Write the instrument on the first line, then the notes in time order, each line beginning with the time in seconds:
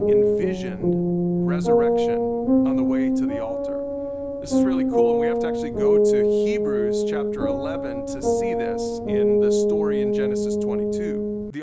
tuba
0.00 G#3
0.40 F#3
0.82 F3
1.64 A#3
2.46 C4
3.27 C#4
4.50 C4
4.91 A#3
5.74 G#3
7.40 C#4
8.23 A#3
9.05 G#3